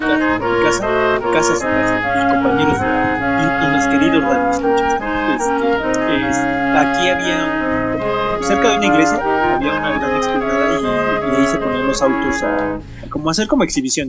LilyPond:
<<
  \new Staff \with { instrumentName = "flute" } { \time 4/4 \tempo 4 = 150 ais'8 c''8 cis''4 dis''4 cis''4 | dis''4 f''4 fis''2 | f''2 dis''8 f''4 g''8~ | g''8 gis''4 g''8 f''8 dis''4 f''8~ |
f''2 dis''2~ | dis''4 f''2 g''4 | gis''4. g''8 e''4 dis''4 | e''4 dis''8 cis''4. b'4 | }
  \new Staff \with { instrumentName = "oboe" } { \time 4/4 fis'8 gis'8 ais'4 c''4 ais'4 | gis'2 ais'4 gis'4~ | gis'2.~ gis'8 ais'8~ | ais'8 c''4 ais'4. gis'4~ |
gis'1 | c''4 cis''4 f'4 ais'4 | c''8 cis''8 dis''4 cis''4 c''4 | cis''4 c''4 gis'2 | }
  \new Staff \with { instrumentName = "clarinet" } { \time 4/4 dis'4 f'4 fis'4 f'4 | dis'4 cis'2 dis'4 | cis'1~ | cis'8 dis'4 cis'4 dis'4.~ |
dis'8 cis'4. dis'2 | gis'2. g'8 f'8 | dis'4 gis'2.~ | gis'2 e'4 dis'4 | }
  \new Staff \with { instrumentName = "bassoon" } { \time 4/4 dis'4 ais4 a4 ais4 | c'4 cis'4 ais4 c'4 | cis'4 cis8 cis'4 b4 ais8~ | ais8 gis4 ais4 c'4 cis'8~ |
cis'2. c'4 | gis4 cis'4 d'4 dis'4 | gis4 c'4 cis'4 gis4 | cis'4 gis4 cis'4 gis4 | }
>>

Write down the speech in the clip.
casa, por mi casa, en mi casa, su casa y compañeros y, y los queridos radioescuchas, este, es- aquí había un, como cerca de una iglesia, había una gran explanada y, y ahí se ponían los autos a, a como hacer como exhibición,